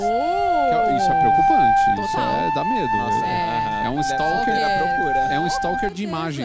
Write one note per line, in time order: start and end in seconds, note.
0.00 0.97 F5
0.97 1.94 G5
1.94 3.91 A5
3.95 5.89 G5